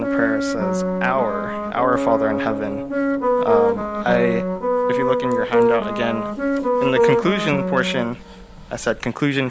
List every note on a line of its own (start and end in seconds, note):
0.00 0.58 C#4
0.58 1.15 F#3
1.15 1.72 G#3
1.74 2.89 C#3
2.89 3.18 C#4
3.20 3.45 B3
3.45 3.74 A#3
3.75 4.04 G#3
4.06 4.59 F#3
4.59 5.46 B3
5.51 5.79 A#3
5.79 6.36 G#3
6.36 6.62 C#4
6.62 6.90 B3
6.94 7.22 A#3
7.22 7.50 G#3
7.50 8.07 F#3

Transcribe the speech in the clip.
the prayer, says, Our, our Father in heaven. Um, I, if you look in your handout again, in the conclusion portion, I said conclusion